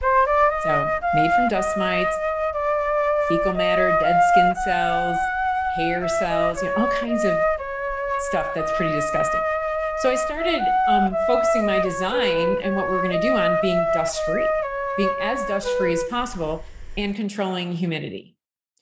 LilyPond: \new Staff \with { instrumentName = "flute" } { \time 4/4 \tempo 4 = 119 c''8 d''8 dis''4 f''4 dis''4~ | dis''4 d''2 dis''4 | f''4 fis''2. | e''8 dis''8 cis''4 dis''4 cis''4~ |
cis''4 dis''2.~ | dis''8 e''8 fis''4 e''4 dis''8 cis''8 | b'4 cis''4 dis''4 e''4 | dis''4 cis''2 b'4 | }